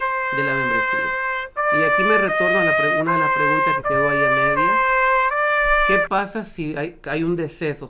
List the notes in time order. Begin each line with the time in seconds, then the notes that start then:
0.00 C5
1.56 D5
2.28 D#5
3.06 C5
3.84 D5
4.56 C5
5.30 D5